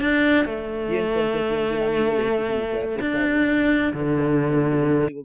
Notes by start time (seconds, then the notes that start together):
0.00 D4
0.45 A3
3.00 D4
3.93 D3